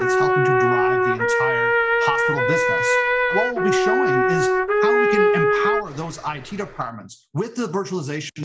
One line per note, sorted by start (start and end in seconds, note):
0.00 1.18 F#4
1.19 2.36 A#4
2.36 3.53 B4
3.56 4.68 F#4
4.68 5.86 G#4